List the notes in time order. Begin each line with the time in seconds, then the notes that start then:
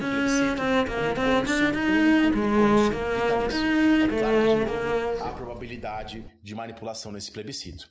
0.00 C#4
0.57 C4
0.87 A#3
1.16 C4
1.46 D4
1.73 D#4
2.34 G#3
2.91 A#3
3.50 D#4
4.10 A3
4.66 A#3